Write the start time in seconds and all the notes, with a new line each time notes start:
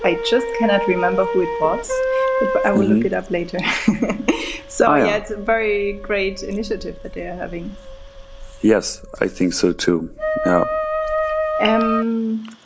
0.00 A#4
1.88 C5
2.81 C#5
10.18 D#5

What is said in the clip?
I just cannot remember who it was, but I will mm -hmm. look it up later. so, ah, yeah. yeah, it's a very great initiative that they are having. Yes, I think so too. Yeah. Um,